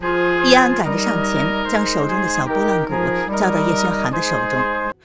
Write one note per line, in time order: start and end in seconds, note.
0.00 0.81 F3
0.00 0.84 F4
0.00 0.83 G#4
0.00 0.83 C5
0.83 1.65 G3
0.83 4.92 D#4
0.83 2.06 A#4
0.83 1.64 D#5
1.64 2.46 G#3
1.64 2.46 C5
2.07 2.45 G#4
2.45 2.87 D#3
2.45 2.86 G4
2.45 3.28 A#4
2.88 3.27 F3
2.88 3.31 G#4
3.27 4.09 G3
3.27 4.11 A#4
3.27 4.12 D#5
4.09 4.91 G#3
4.09 4.92 G#4
4.09 4.92 C5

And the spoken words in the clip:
易安赶着上前，将手中的小拨浪鼓交到叶轩寒的手中。